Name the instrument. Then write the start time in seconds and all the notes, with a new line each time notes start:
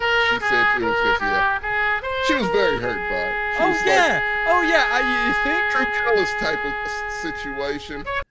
oboe
0.00 A#4
0.40 G#4
0.81 A#4
1.19 G4
1.62 G#4
2.02 C5
2.41 A#4
2.81 G#4
8.05 C#5